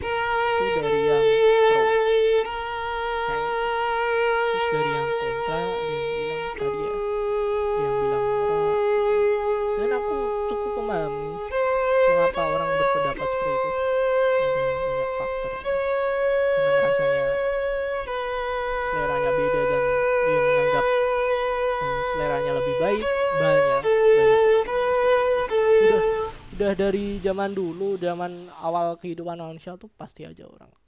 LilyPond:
\new Staff \with { instrumentName = "violin" } { \time 4/4 \tempo 4 = 73 ais'4 a'2 ais'4~ | ais'1 | gis'1~ | gis'2 c''4 cis''4 |
c''2. cis''4~ | cis''2 b'2~ | b'1 | cis''4 a'4 b'4 a'4 | }